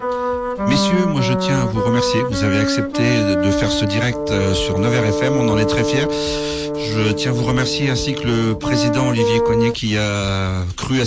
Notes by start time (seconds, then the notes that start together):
0.00 B3
0.57 G3
1.15 F#3
1.73 B3
2.30 C#4
2.92 D4
4.08 D3
8.60 D4
9.15 A#3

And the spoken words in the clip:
Messieurs, moi je tiens à vous remercier. Vous avez accepté de faire ce direct euh, sur Nevers FM. On en est très fiers. Je tiens à vous remercier ainsi que le président Olivier Coignet qui a cru à